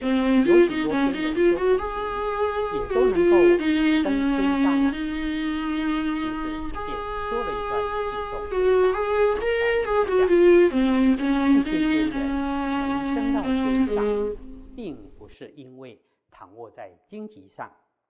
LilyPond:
\new Staff \with { instrumentName = "viola" } { \time 4/4 \tempo 4 = 134 c'4 f'8 dis'8 cis'8 dis'8 f'8 fis'8 | gis'2~ gis'8 fis'8 f'4 | dis'4 cis'2 dis'4~ | dis'2. gis'4~ |
gis'2. fis'4 | gis'4 ais'4 gis'8 fis'8 f'4 | c'4 cis'4 dis'4 cis'4~ | cis'2 c'4 gis4 | }